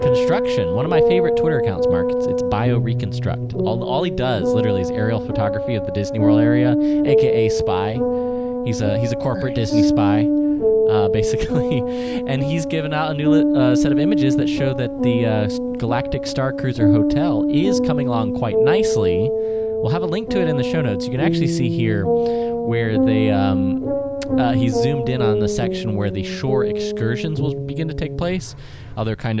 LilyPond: \new Staff \with { instrumentName = "tuba" } { \time 4/4 \tempo 4 = 68 b4 ais4 b4 b,4 | fis4 b4 cis'4 d'4 | a4 b4 cis'4 d'4 | a4 b4 cis'4 d'4~ |
d'8 cis'8 b4 cis'4 d'4 | b4 a2 b4 | e4 ais4 c'4 cis'8 c'8 | ais8 gis8 fis4 gis4 cis4 | }